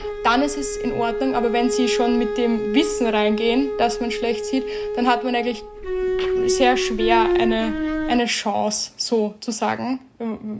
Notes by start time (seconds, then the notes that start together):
0.00 G#4
5.83 F#4
6.97 F4
7.60 D#4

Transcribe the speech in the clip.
dann ist es in Ordnung. Aber wenn sie schon mit dem Wissen reingehen, dass man schlecht sieht, dann hat man eigentlich sehr schwer eine, eine Chance, so zu sagen.